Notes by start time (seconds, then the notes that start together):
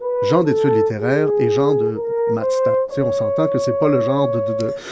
0.00 B4
0.44 A4
0.97 G#4
1.94 A#4
2.39 C5
2.89 C#5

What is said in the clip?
gens d'études littéraires et gens de maths stat. Tu sais, on s'entend que c'est pas le genre de, de,